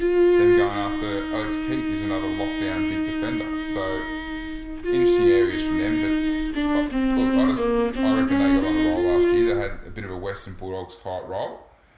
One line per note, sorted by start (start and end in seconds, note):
0.00 0.69 F4
0.69 4.83 D#4
4.84 5.49 F4
5.49 6.52 D#4
6.55 6.89 D4
6.91 7.57 C4
7.57 7.92 A#3
7.95 8.28 C4
8.28 8.61 C#4
8.61 8.96 D#4
8.96 9.65 F4